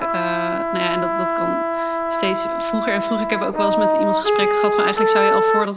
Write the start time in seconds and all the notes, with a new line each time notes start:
0.00 E4
3.54 D#4
4.24 G#4
4.96 A4